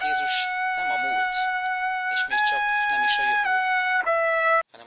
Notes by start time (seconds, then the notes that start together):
0.00 F#5
2.30 G#5
3.45 F#5
4.05 E5